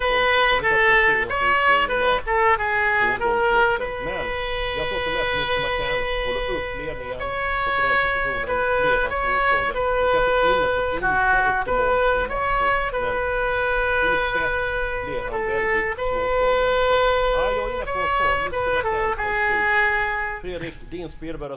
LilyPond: \new Staff \with { instrumentName = "oboe" } { \time 4/4 \tempo 4 = 94 b'4 a'4 cis''4 b'8 a'8 | gis'4 ais'4 b'2~ | b'2.~ b'16 cis''8.~ | cis''4~ cis''16 b'4 cis''4 b'8.~ |
b'4~ b'16 fis'4 b'4 cis''8.~ | cis''16 b'2.~ b'8. | a'4 b'2. | cis''4 b'8 a'8 gis'2 | }